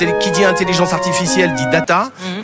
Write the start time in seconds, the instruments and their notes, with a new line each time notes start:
0.00 tuba G#3, trombone D#4, horn B4, trumpet G#5
0.32 trombone F4
0.62 tuba F#3, trombone F#4, horn C#5, trumpet A#5
0.93 trombone F4
1.25 tuba C4, trombone D#4, horn D#5, trumpet G#5
1.54 trumpet F#5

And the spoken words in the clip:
qui dit intelligence artificielle dit data mhm.